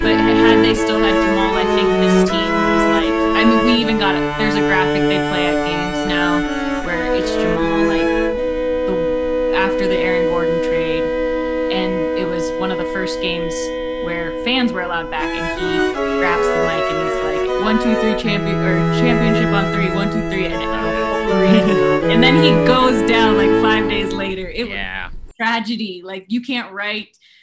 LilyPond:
<<
  \new Staff \with { instrumentName = "violin" } { \time 4/4 \tempo 4 = 79 a'4 cis''4 dis''4 e''4 | cis''4 fis''2.~ | fis''2 gis''4 fis''4~ | fis''1~ |
fis''1 | gis''8 fis''8 e''2 dis''4 | e''2. cis''4 | d''8 cis''8 b'4 a'2 | }
  \new Staff \with { instrumentName = "violin" } { \time 4/4 e'4 a'2 b'4 | a'1~ | a'4 b'2.~ | b'1~ |
b'1~ | b'4 cis''2 b'8 a'8 | gis'2. a'4~ | a'4 gis'4 e'2 | }
  \new Staff \with { instrumentName = "viola" } { \time 4/4 cis'4 e'4 fis'4 e'4~ | e'4 d'2.~ | d'4 dis'4 e'4 dis'4~ | dis'1~ |
dis'1 | e'8 fis'8 gis'4 fis'2 | e'1 | fis'4 e'8 d'8 cis'2 | }
  \new Staff \with { instrumentName = "cello" } { \time 4/4 a,4 a4 gis8 fis8 gis4 | a4 d2. | d'8 cis'8 b8 a8 gis8 a8 b4~ | b1~ |
b1 | e'8 dis'8 cis'8 b8 ais4 b4 | e2. a4 | fis8 d8 e4 a,2 | }
>>